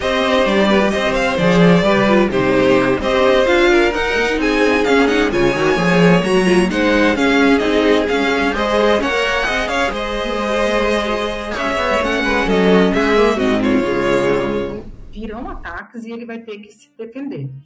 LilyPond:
<<
  \new Staff \with { instrumentName = "violin" } { \time 4/4 \tempo 4 = 130 dis''4 d''4 dis''8 f''8 d''4~ | d''4 c''4. dis''4 f''8~ | f''8 fis''4 gis''4 f''8 fis''8 gis''8~ | gis''4. ais''4 fis''4 f''8~ |
f''8 dis''4 f''4 dis''4 fis''8~ | fis''4 f''8 dis''2~ dis''8~ | dis''4 e''4 fis''4 dis''4 | e''4 dis''8 cis''2~ cis''8 | }
  \new Staff \with { instrumentName = "violin" } { \time 4/4 c''4. b'8 c''2 | b'4 g'4. c''4. | ais'4. gis'2 cis''8~ | cis''2~ cis''8 c''4 gis'8~ |
gis'2~ gis'8 c''4 cis''8~ | cis''8 dis''8 cis''8 c''2~ c''8~ | c''4 cis''4. b'8 a'4 | gis'4 fis'8 f'2~ f'8 | }
  \new Staff \with { instrumentName = "viola" } { \time 4/4 g'2. gis'4 | g'8 f'8 dis'4. g'4 f'8~ | f'8 dis'2 cis'8 dis'8 f'8 | fis'8 gis'4 fis'8 f'8 dis'4 cis'8~ |
cis'8 dis'4 cis'4 gis'4 cis'16 ais'16~ | ais'8 gis'2.~ gis'8~ | gis'2 cis'2~ | cis'8 ais8 c'4 gis2 | }
  \new Staff \with { instrumentName = "cello" } { \time 4/4 c'4 g4 c'4 f4 | g4 c4. c'4 d'8~ | d'8 dis'4 c'4 cis'4 cis8 | dis8 f4 fis4 gis4 cis'8~ |
cis'8 c'4 cis'4 gis4 ais8~ | ais8 c'8 cis'8 gis2~ gis8~ | gis4 cis'8 b8 a8 gis8 fis4 | gis4 gis,4 cis2 | }
>>